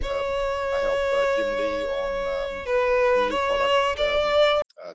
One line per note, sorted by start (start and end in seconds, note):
0.02 2.66 C#5
2.66 3.30 B4
3.30 3.96 C#5
3.97 4.62 D5